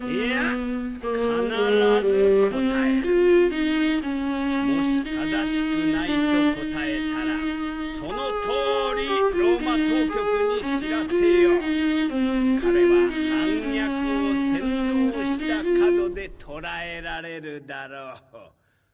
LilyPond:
\new Staff \with { instrumentName = "viola" } { \time 4/4 \tempo 4 = 119 b2 ais4 gis4 | g4 c'4 f'4 dis'4 | cis'2 dis'2 | d'4 dis'2. |
gis'2 g'8 f'8 dis'4 | gis'4 cis'8 dis'8 f'4 dis'4 | c'4 f'4 dis'4 cis'4~ | cis'4 c'4 cis'8 dis'8 f'4 | }